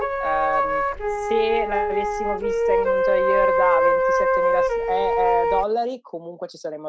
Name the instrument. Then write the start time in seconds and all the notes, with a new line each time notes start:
flute
0.00 C#5
0.99 G#4
2.41 A#4
2.85 C5
4.68 A#4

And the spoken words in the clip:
Um, se l'avessimo vista in un tailleur da 27.000 eh, eh, dollari, comunque ci saremmo